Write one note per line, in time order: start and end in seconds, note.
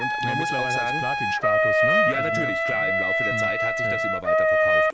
0.00 1.40 G#5
1.42 2.12 D#5
2.12 4.22 E5
4.24 4.90 D#5